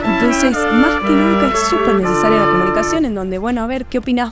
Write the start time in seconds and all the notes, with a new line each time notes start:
0.00 C#4 E4 E5 A5
0.29 G5
0.51 D4 A4 D5 F5
1.01 G3 A#4 E5
1.52 A3 A4 C#5
1.76 G4
2.01 D3 F4 A4 D5